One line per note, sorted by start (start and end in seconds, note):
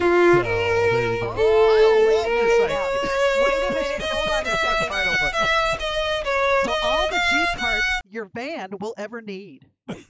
0.00 0.43 F4
0.43 1.32 A#4
1.36 2.23 A4
2.23 2.68 A#4
2.68 3.99 C#5
3.99 4.43 D#5
4.44 4.89 E5
4.91 5.33 F#5
5.33 5.77 E5
5.79 6.24 D#5
6.24 6.67 C#5
6.67 7.11 D#5
7.11 7.55 F5
7.58 8.01 F#5